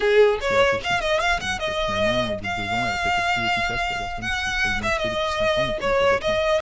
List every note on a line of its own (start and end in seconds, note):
0.00 0.39 G#4
0.40 0.80 C#5
0.83 1.01 F5
1.01 1.20 D#5
1.20 1.40 F5
1.40 1.59 F#5
1.59 2.39 D#5
2.43 4.21 F5
4.21 4.81 F#5
4.82 4.98 E5
4.98 5.78 D#5
5.81 6.21 C#5
6.21 6.60 D#5